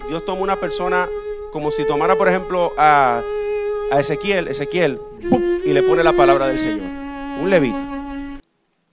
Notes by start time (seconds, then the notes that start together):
0.00 G#4
1.62 A4
2.37 G#4
5.23 F4
5.60 F#4
6.00 F4
6.40 D#4
6.79 C#4